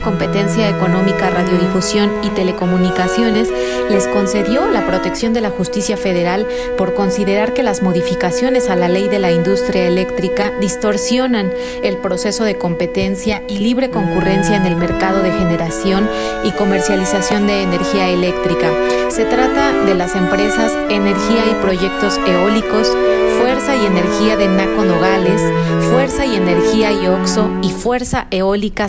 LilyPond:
<<
  \new Staff \with { instrumentName = "violin" } { \time 4/4 \tempo 4 = 69 e''2. fis''4 | dis''4 e''4 fis''2~ | fis''1~ | fis''1 |
gis''4 e''4 fis''2~ | fis''4 d''4 e''4 fis''4 | e''4 fis''8 e''8 d''4 e''8 d''8~ | d''8 cis''8 b'8 cis''8 a'2 | }
  \new Staff \with { instrumentName = "violin" } { \time 4/4 b'2. cis''4 | b'4. ais'8 b'2~ | b'1~ | b'1~ |
b'2 cis''4 a'8 b'8 | cis''4 b'4 a'8 g'8 fis'4 | b'4 cis''4 b'2~ | b'8 a'4 gis'8 e'4 fis'4 | }
  \new Staff \with { instrumentName = "viola" } { \time 4/4 gis'2. fis'4~ | fis'4 e'4 dis'2~ | dis'1~ | dis'1 |
e'2. d'4 | cis'4 fis'4 e'4 d'4~ | d'4 cis'4 fis'4 e'4~ | e'2 cis'2 | }
  \new Staff \with { instrumentName = "cello" } { \time 4/4 e4. fis8 gis4 ais4 | b4 cis'4 b2~ | b1~ | b1 |
e4 gis4 a4 d'4 | ais4 b4 cis'4 d'4 | gis4 ais4 b8 a8 gis4 | a4 e4 a4 fis4 | }
>>